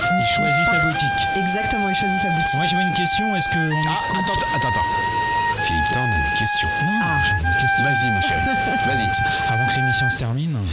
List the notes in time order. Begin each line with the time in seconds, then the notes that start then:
0.00 F5
0.93 G5
3.70 A#5
5.56 G#5
7.42 G5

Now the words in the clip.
il choisit sa boutique. Exactement, il choisit sa boutique. Moi j'avais une question, est-ce que on Ah, écoute- attends, attends, attends. Philippe Thorne a une question. Non, Ah. j'avais une question. Vas-y, mon chéri. Vas-y. Avant que l'émission se termine.